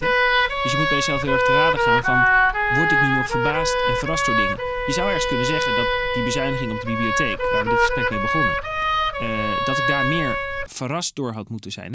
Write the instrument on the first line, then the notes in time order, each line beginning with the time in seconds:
oboe
0.01 B4
0.49 C#5
1.27 B4
1.76 A#4
2.03 F#4
2.53 G#4
3.29 A#4
3.53 B4
4.04 C#5
4.57 B4
6.85 C#5
7.38 B4
7.65 A#4
7.89 B4
8.10 C#5
8.63 D#5
9.13 C#5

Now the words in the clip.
Hè? Dus je moet bij jezelf heel erg te raden gaan van. Word ik nu nog verbaasd en verrast door dingen? Je zou ergens kunnen zeggen dat die bezuiniging op de bibliotheek, waar we dit gesprek mee begonnen, eh, dat ik daar meer verrast door had moeten zijn.